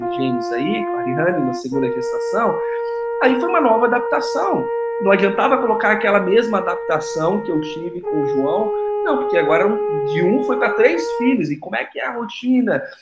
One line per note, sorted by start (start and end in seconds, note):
0.00 1.67 F4
1.72 8.03 A#4
8.03 10.94 G#4
10.94 11.37 A#4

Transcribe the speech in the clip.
de James aí, com a Ariane na segunda gestação, aí foi uma nova adaptação. Não adiantava colocar aquela mesma adaptação que eu tive com o João, não, porque agora de um foi para três filhos, e como é que é a rotina,